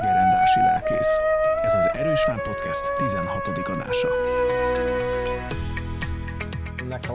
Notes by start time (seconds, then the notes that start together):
0.00 F#5
0.81 D#5
1.54 E5
1.94 D#5
2.35 C#5
3.86 B4